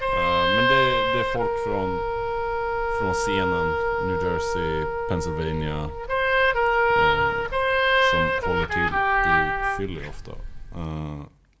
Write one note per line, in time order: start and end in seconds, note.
0.00 1.38 C5
1.38 6.07 A#4
6.08 6.54 C5
6.54 7.48 A#4
7.51 8.42 C5
8.42 8.65 A#4
8.69 8.91 G#4
8.91 9.85 G4